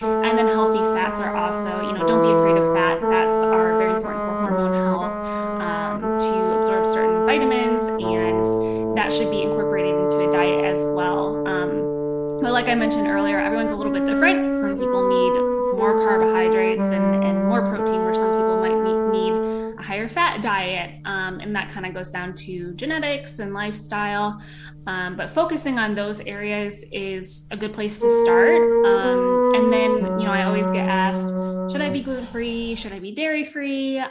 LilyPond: \new Staff \with { instrumentName = "bassoon" } { \time 4/4 \tempo 4 = 60 a4 gis4 e4 a4 | gis8 fis8 gis4 a2 | a,4 d2.~ | d8. d'4 cis'4 b4 a16~ |
a8. g4 a2 d16~ | d1~ | d1 | ais4 b4 fis2 | }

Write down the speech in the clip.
And then healthy fats are also, you know, don't be afraid of fat. Fats are very important for hormone health um, to absorb certain vitamins, and that should be incorporated into a diet as well. Um, but like I mentioned earlier, everyone's a little bit different. Some people need more carbohydrates and, and more protein, where some people might need a higher fat diet. Um, and that kind of goes down to genetics and lifestyle. Um, but focusing on those areas is a good place to start. Um, and then, you know, I always get asked, should I be gluten free? Should I be dairy free?